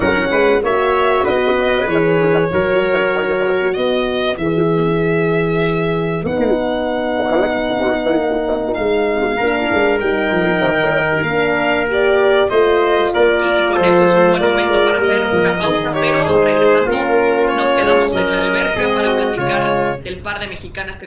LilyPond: <<
  \new Staff \with { instrumentName = "violin" } { \time 4/4 \tempo 4 = 96 fis''4 e''4 dis''4 cis''4~ | cis''2 dis''4 e''4~ | e''2 fis''2~ | fis''2 f''2 |
g''2 f''4 d''4 | dis''4 d''4 c''4 d''4 | dis''4. cis''8 c''4 ais'4 | cis''4 dis''2 cis''4 | }
  \new Staff \with { instrumentName = "trumpet" } { \time 4/4 ais'8 b'8 cis''4 b'2 | ais'2 b'2~ | b'1~ | b'2. ais'4~ |
ais'1 | c''4 ais'4 a'4 ais'4~ | ais'4 gis'8 g'8 gis'4 f'4~ | f'4 ais'4 gis'8 fis'8 f'4 | }
  \new Staff \with { instrumentName = "horn" } { \time 4/4 cis'4 fis'2 gis'4 | fis'2. gis'4~ | gis'2 dis'2~ | dis'2. d'4 |
dis'2 d'4 g'4 | f'1 | ais4 dis'2 cis'4~ | cis'2 c'4 gis4 | }
  \new Staff \with { instrumentName = "tuba" } { \time 4/4 fis8 gis8 ais4 b4 e4 | fis2 b4 e4~ | e2 b2~ | b4 ais4 gis4 ais8 gis8 |
g8 f8 dis4 ais2 | a4 ais4 f4 ais8 gis8 | g8 f8 dis4 gis4 ais4~ | ais8 gis8 fis4 gis4 cis4 | }
>>